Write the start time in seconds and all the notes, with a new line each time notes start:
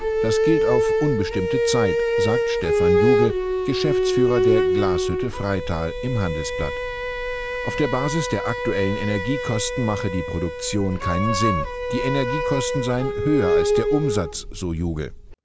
0.00 A4
1.30 A#4
2.63 G#4
3.29 F#4
5.32 B4
11.00 C#5
11.64 B4
12.98 G#4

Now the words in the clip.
Das gilt auf unbestimmte Zeit, sagt Stefan Jugel, Geschäftsführer der Glashütte Freital im Handelsblatt. Auf der Basis der aktuellen Energiekosten mache die Produktion keinen Sinn. Die Energiekosten seien höher als der Umsatz, so Juge.